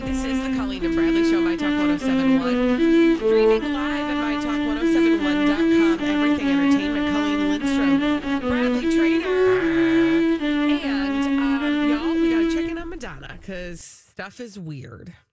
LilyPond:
\new Staff \with { instrumentName = "viola" } { \time 4/4 \tempo 4 = 150 c'2 e'2 | d'4 c'4 b4 e'4 | a4 d'2. | e'4 d'4 e'4 d'4 |
cis'4 d'2 cis'4 | d'8 cis'8 b4 e'4 fis'4 | e'2 d'4 cis'4~ | cis'4 d'4 e'2 | }